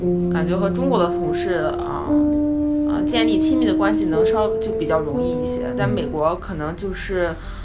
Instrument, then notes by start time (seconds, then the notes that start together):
tuba
0.00 F3
1.01 F4
2.06 D4
3.09 D#4
4.12 A3
5.12 B3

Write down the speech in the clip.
感觉和中国的同事啊啊建立亲密的关系能稍就比较容易一些，在美国可能就是。